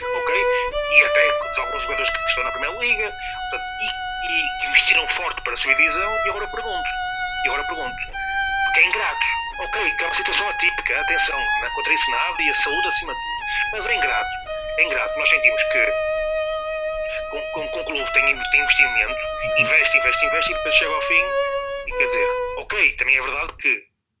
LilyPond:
\new Staff \with { instrumentName = "violin" } { \time 4/4 \tempo 4 = 85 b'4 d''4 e''2 | fis''1 | e''4 fis''2~ fis''8 g''8~ | g''8 ais''4 gis''2 g''8 |
gis''8 ais''4 gis''4 ais''8 gis''8 fis''8~ | fis''8 dis''2.~ dis''8~ | dis''4. e''8 fis''4 dis''4 | e''4 dis''8 cis''4. b'4 | }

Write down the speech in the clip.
ok? E até de alguns jogadores que estão na primeira liga, portanto, e, e que investiram forte para a sua divisão, e agora pergunto, e agora pergunto, porque é ingrato, ok, que é uma situação atípica, atenção, não é contra isso nada, e a saúde acima de tudo, mas é ingrato, é ingrato, nós sentimos que com, com, com o clube tem, tem investimento, uhum. investe, investe, investe e depois chega ao fim e quer dizer, ok, também é verdade que